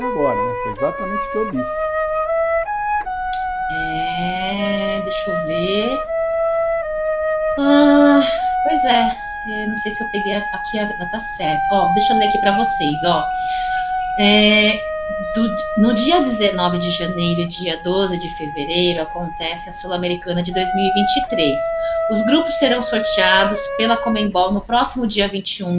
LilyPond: \new Staff \with { instrumentName = "flute" } { \time 4/4 \tempo 4 = 79 b'4 cis''4 dis''4 e''8 gis''8 | fis''2 dis''2 | e''4 dis''4 e''4 fis''4 | gis''2. g''4~ |
g''4 fis''2 dis''4~ | dis''2. gis''4~ | gis''2. fis''4 | e''2 dis''4 cis''4 | }